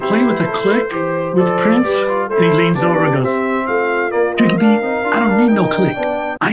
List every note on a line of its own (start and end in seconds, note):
0.00 0.24 C4
0.00 0.90 E4
0.00 0.43 G4
0.00 1.36 C5
0.26 0.47 B3
0.44 0.91 A3
0.44 0.67 A4
0.67 0.89 B4
0.90 1.35 E3
0.90 1.36 G4
0.90 1.83 C5
1.35 1.81 F3
1.35 1.83 A4
1.35 2.29 D5
1.83 2.29 G3
1.83 2.06 G4
1.83 2.26 B4
2.08 2.31 F4
2.26 2.75 A3
2.26 2.74 E4
2.26 2.72 A4
2.26 2.74 C5
2.73 3.19 B3
2.73 3.20 D4
2.73 3.65 G4
2.73 3.20 D5
3.19 3.65 C4
3.19 4.10 C4
3.19 3.66 E5
3.66 4.13 A3
3.66 4.56 F4
3.66 4.11 F5
4.10 4.33 A#3
4.10 4.81 A#3
4.10 4.34 D5
4.35 4.59 C4
4.35 4.57 D#5
4.56 4.82 D4
4.56 5.93 A#4
4.56 5.47 F5
4.81 5.02 C4
4.81 5.04 D#4
5.02 5.25 D4
5.02 5.27 F4
5.26 5.49 A#3
5.26 5.50 D4
5.47 5.95 D#4
5.47 5.70 D#4
5.47 6.37 G5
5.70 5.93 D4
5.93 6.37 B3
5.93 6.37 D4
5.93 6.37 D5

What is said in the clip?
play with a click with Prince? And he leans over and goes, Tricky B, I don't need no click. I